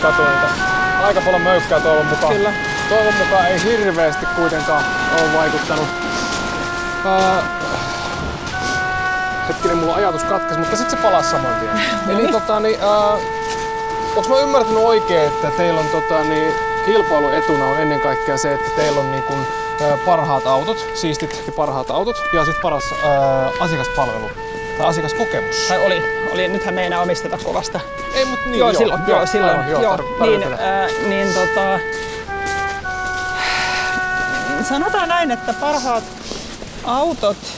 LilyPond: \new Staff \with { instrumentName = "oboe" } { \time 4/4 \tempo 4 = 53 f'8 fis'8 gis'8 fis'8 gis'4. fis'16 f'16 | fis'4 f'2~ f'8 fis'8~ | fis'8 e'2. a'8~ | a'1~ |
a'2.~ a'8 d''8 | cis''8 b'4 a'2~ a'8~ | a'8 cis''4 fis'4 b'8 a'4~ | a'8 g'8 fis'2. | }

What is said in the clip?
katu, niin aika paljon möykkää toivon mukaan. Kyllä. Toivon mukaan ei hirveästi kuitenkaan ole vaikuttanut. Ää, hetkinen, mulla ajatus katkesi, mutta sitten se palasi saman tien. Eli tota, niin, ää, onko mä ymmärtänyt oikein, että teillä on tota, niin, kilpailuetuna on ennen kaikkea se, että teillä on niin ää, parhaat autot, siistit ja parhaat autot ja sitten paras ää, asiakaspalvelu tai asiakaskokemus. Tai oli, oli nythän me ei enää omisteta kovasta. Ei, mutta niin, joo, joo, silloin, joo, silloin, aivan, joo, joo, tar- niin, äh, niin tota, sanotaan näin, että parhaat autot,